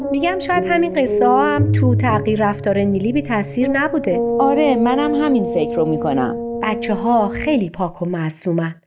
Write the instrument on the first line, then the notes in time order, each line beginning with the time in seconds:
tuba
0.00 C#4
0.54 F#3
1.05 G#3
1.56 G#2
2.08 C#3
3.60 C#4
4.10 A#3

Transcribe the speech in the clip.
میگم شاید همین قصه ها هم تو تغییر رفتار نیلی بی تاثیر نبوده. آره منم همین فکر رو می‌کنم. بچه ها خیلی پاک و معصومن.